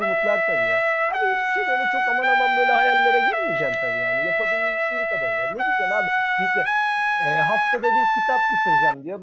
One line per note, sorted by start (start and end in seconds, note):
0.00 1.11 E5
1.13 2.22 F#5
2.22 3.32 G5
3.32 5.55 E5
5.58 6.65 F#5
6.65 7.76 G#5
7.82 8.93 A5